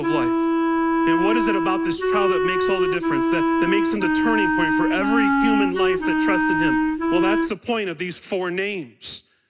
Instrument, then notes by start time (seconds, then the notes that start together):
clarinet
0.00 E4
1.98 F#4
2.99 E4
3.97 D#4
4.97 C#4
5.73 F#4
5.99 D#4
6.97 E4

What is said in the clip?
of life? And what is it about this child that makes all the difference, that, that makes him the turning point for every human life that trusts in him? Well, that's the point of these four names